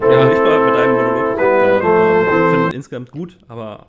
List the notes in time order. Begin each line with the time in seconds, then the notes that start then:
0.00 A3 C4 E4 A4
1.37 G3 B3 B4
1.80 F3 A3 A4 C5
2.28 E3 C4